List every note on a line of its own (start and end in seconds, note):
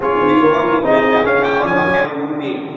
0.00 0.19 C#4
0.00 0.83 F4
0.00 0.40 G#4
0.00 0.84 C#5
0.21 0.40 C4
0.40 0.81 A#3
0.40 0.83 A#4
0.82 1.23 C4
0.82 1.23 D#4
0.82 1.66 G#4
0.82 1.26 D#5
1.23 2.05 C#4
1.23 1.63 C#4
1.23 1.44 F5
1.44 1.64 G5
1.63 1.84 F3
1.63 2.05 C#5
1.63 2.05 G#5
1.85 2.05 F#3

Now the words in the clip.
di wong ibadah gak ono ilmune.